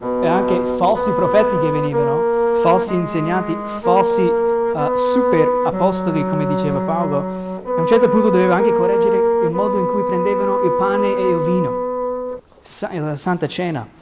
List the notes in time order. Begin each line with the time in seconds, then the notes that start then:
0.00 B2
0.94 B3
1.91 A#3
2.86 G#3
3.82 A#3
4.76 B3
5.71 F#3
7.64 B3
8.57 A#3
9.51 B3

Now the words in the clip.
anche falsi profeti che venivano, falsi insegnanti, falsi uh, super apostoli, come diceva Paolo, a un certo punto doveva anche correggere il modo in cui prendevano il pane e il vino, la Santa Cena.